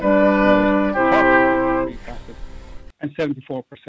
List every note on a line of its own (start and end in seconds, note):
0.00 0.95 G3
0.00 0.95 D4
0.00 0.93 B4
0.00 0.95 D5
0.93 1.90 C3
0.93 1.90 E4
0.93 1.88 G4
0.93 1.90 C5